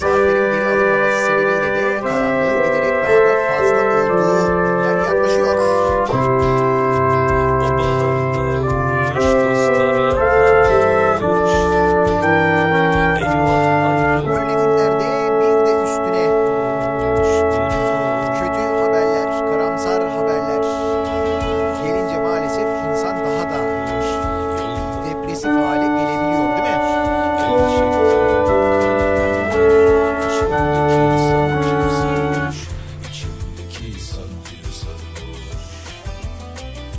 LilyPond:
<<
  \new Staff \with { instrumentName = "trumpet" } { \time 4/4 \tempo 4 = 59 d''2 e''2 | d''2 c''2~ | c''8 d''8 e''4 f''8 e''8 d''4 | g''4 f''4 e''2~ |
e''1~ | e''1~ | e''4 fis''2. | e''2 fis''2 | }
  \new Staff \with { instrumentName = "horn" } { \time 4/4 b'2 c''2~ | c''4 b'4 g'2~ | g'4 c''2 a'4 | ais'4 a'2.~ |
a'1~ | a'1~ | a'2. b'4~ | b'4 a'2. | }
  \new Staff \with { instrumentName = "trombone" } { \time 4/4 g'2. a'4~ | a'4 g'8 f'8 e'2~ | e'8 f'8 g'4 a'4 d'4~ | d'8 cis'8 d'4 cis'2~ |
cis'1~ | cis'1~ | cis'4 d'2.~ | d'4 cis'4 d'4 cis'4 | }
  \new Staff \with { instrumentName = "tuba" } { \time 4/4 g2 c'8 b8 a8 g8 | f4 g4 c2~ | c4 c'8 b8 a8 g8 f4 | e4 d4 a2~ |
a1~ | a1~ | a4 d'4 cis'4 b8 a8 | g4 a4 d2 | }
>>